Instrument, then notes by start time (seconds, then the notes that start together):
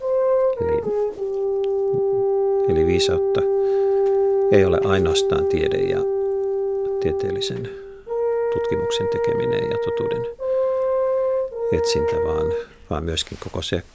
horn
0.00 C5
0.56 A#4
0.83 G#4
1.16 G4
8.06 A#4
10.38 C5
11.51 A#4